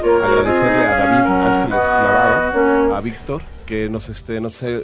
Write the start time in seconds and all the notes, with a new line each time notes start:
0.00 A#3 F4 A#4 C#5
0.23 F#4
0.43 C4 F4 G#4 D#5
0.65 D#4
0.86 C#4 F5
1.24 F#3 A#4 F#5
1.69 B3 F#4 D#5
2.51 A#3 C#4 C#5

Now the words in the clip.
agradecerle a David Ángeles Clavado, a Víctor, que nos, este, nos